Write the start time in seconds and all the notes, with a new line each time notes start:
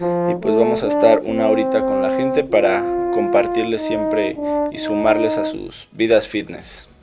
0.00 F3
0.41 A3
0.82 D4
1.25 C4
2.49 F4
3.71 D#4
4.36 D4
4.72 D#4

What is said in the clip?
Y pues vamos a estar una horita con la gente para compartirles siempre y sumarles a sus vidas fitness.